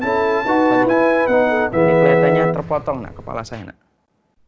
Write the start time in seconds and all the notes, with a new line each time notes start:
0.00 C#4 E4 A4 A5
0.45 D#4 F#4 B4
0.84 E4 G#5
1.27 B3 D#4 F#5
1.49 A4
1.71 E3 B3 G#4 E5